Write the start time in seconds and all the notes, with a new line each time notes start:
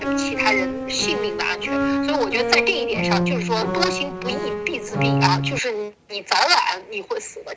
0.00 C#4
0.33 C4
1.00 G#3
1.65 C#4
2.30 A#3
2.95 F3
3.64 F#3
4.29 G#3
4.95 C#3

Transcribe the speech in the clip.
其他人性命的安全。所以我觉得在这一点上，就是说多行不义必自毙啊，就是你你早晚你会死的。